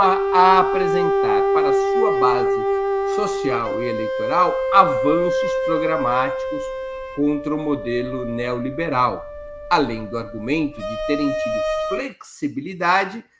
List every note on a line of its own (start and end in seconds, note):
0.00 3.60 G4
3.64 7.21 C5
7.21 10.79 D5
10.79 11.99 D#5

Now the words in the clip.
a, a apresentar para sua base social e eleitoral avanços programáticos contra o modelo neoliberal, além do argumento de terem tido flexibilidade